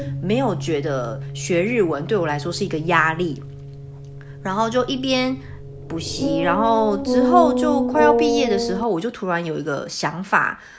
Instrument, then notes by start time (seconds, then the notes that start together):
tuba
0.00 C#3
6.20 C#4
7.05 B3
7.95 A#3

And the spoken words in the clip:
没有觉得学日文对我来说是一个压力，然后就一边。补习，然后之后就快要毕业的时候，我就突然有一个想法，